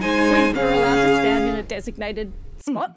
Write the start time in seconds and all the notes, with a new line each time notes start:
0.00 G#3 D#4 C5 G#5
0.52 C#3 C#4 G#4 F5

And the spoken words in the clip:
We, we were allowed to stand in a designated spot.